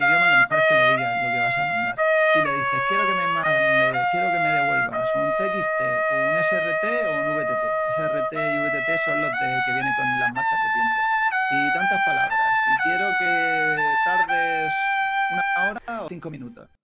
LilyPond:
\new Staff \with { instrumentName = "trumpet" } { \time 4/4 \tempo 4 = 122 f''4 dis''4 f''2 | dis''4 cis''2 dis''4 | f''2 dis''2~ | dis''1~ |
dis''4 e''2 fis''4 | gis''4 a''2 fis''4 | g''4 a''4 fis''2 | a''4 g''2. | }